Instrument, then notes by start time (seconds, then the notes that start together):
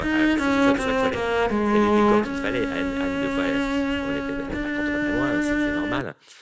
cello
0.02 D#4
0.39 C#4
0.77 C4
1.13 A#3
1.50 G#3
2.24 C#4
4.53 D4